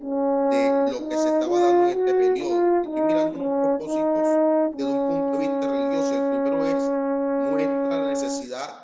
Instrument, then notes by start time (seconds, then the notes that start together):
horn
0.00 C#4
0.98 D#4
1.45 F4
1.91 F#4
2.40 F4
2.85 D#4
3.33 C#4
3.79 D#4
4.71 C#4